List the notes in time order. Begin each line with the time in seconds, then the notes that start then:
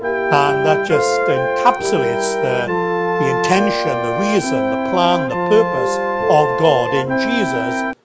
0.00 A#3 E4 G4 G5
0.47 G3
0.89 A3 F4 C5 F5
1.35 G5
1.78 G3 E4 A#4
2.65 F3 F4 A4 A5
3.52 A#3 D5 G5
4.41 C4 E4 C5
5.29 F3 F4 A5
5.75 G3
6.20 A3
6.63 A#3
7.06 C4 E4 G5
7.52 A#4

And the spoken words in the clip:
And that just encapsulates the, the intention, the reason, the plan, the purpose of God in Jesus